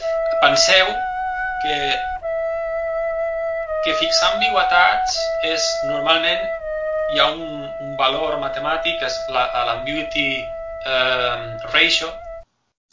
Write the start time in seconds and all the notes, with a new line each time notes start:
0.00 E5
0.72 F#5
2.21 E5
3.67 D#5
4.01 E5
4.38 F#5
5.14 E5
6.59 D#5
7.31 E5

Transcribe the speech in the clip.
penseu que, que fixar ambigüetats és normalment hi ha un, un valor matemàtic, és l'ambiguity la, eh, ratio,